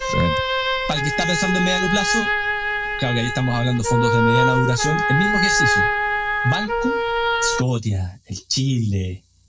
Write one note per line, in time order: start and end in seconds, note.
0.00 0.94 C5
0.94 3.80 G#4
3.84 4.77 A#4
4.77 6.68 G#4
6.68 7.62 A#4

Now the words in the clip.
Tremendo. Para el que está pensando en mediano plazo, claro que ahí estamos hablando de fondos de mediana duración, el mismo ejercicio. Banco, Scotia, el Chile,